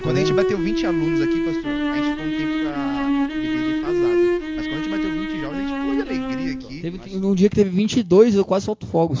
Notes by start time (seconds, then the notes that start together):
0.00 F#4
0.56 E4
1.63 D4
2.16 D#4
2.73 C#4
3.29 D#4
3.85 F4
4.40 D#4
5.50 C#4
6.05 C4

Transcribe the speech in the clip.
tá Quando a gente bateu 20 alunos aqui, pastor, a gente ficou um tempo com a EBD defasada. Mas quando a gente bateu 20 jovens, a gente pulou de alegria aqui. Teve, Mas- um dia que teve 22, eu quase solto fogos.